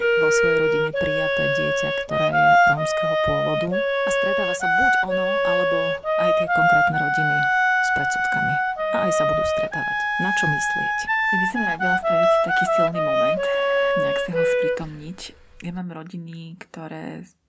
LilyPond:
\new Staff \with { instrumentName = "clarinet" } { \time 4/4 \tempo 4 = 130 ais'2 cis''2~ | cis''8 dis''8 f''4 dis''2 | cis''2 fis''4 cis''4~ | cis''4 dis''4 f''4 fis''4~ |
fis''2. dis''4~ | dis''4 gis''2. | a''4 gis''8 fis''8 e''4 fis''8 e''8 | dis''4 cis''2 b'4 | }